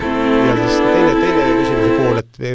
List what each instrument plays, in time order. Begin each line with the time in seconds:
0.00 cello A3, viola C4, violin E4 A4
0.54 cello B3, viola D4
1.12 cello C4, viola E4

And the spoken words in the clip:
ja siis teine, teine küsimuse pool, et